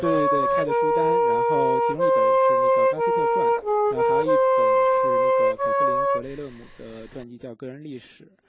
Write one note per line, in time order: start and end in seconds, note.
0.00 0.65 C#5
0.65 1.96 A#4
1.97 2.94 C5
2.94 3.60 A#4
3.62 3.93 G#4
3.93 4.25 A#4
4.25 5.55 C5
5.56 6.21 C#5